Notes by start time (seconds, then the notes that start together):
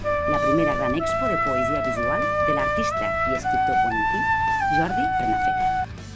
0.03 D5
0.99 E5
1.96 D5
2.90 E5
3.42 F#5
3.90 A5
4.61 G5
4.87 F#5